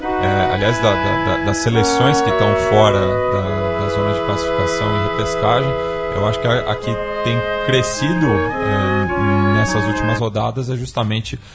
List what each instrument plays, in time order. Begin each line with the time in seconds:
0.00 bassoon D#4, clarinet F#4, oboe B4, flute F#5
0.56 bassoon E4, clarinet E4, flute G#5
1.70 bassoon A#3, clarinet C#4, oboe C#5, flute F#5
2.26 clarinet F#4, flute E5
2.83 bassoon B3, oboe B4, flute D#5
3.40 bassoon E3, clarinet G#4, flute E5
6.82 bassoon G#3, oboe C5, flute D#5
7.93 clarinet D#4, flute G#5
8.21 bassoon A#3, oboe C#5
8.49 bassoon C4, clarinet G#4, oboe D#5
8.79 clarinet F#4
9.05 bassoon C#4, clarinet F4, oboe C#5
9.63 bassoon F#3, clarinet D#4
9.91 bassoon G#3, oboe C5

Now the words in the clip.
Eh, aliás, da- da- da- das seleções que estão fora da, zona de classificação e repescagem, eu acho que a, a que tem crescido n- nessas últimas rodadas é justamente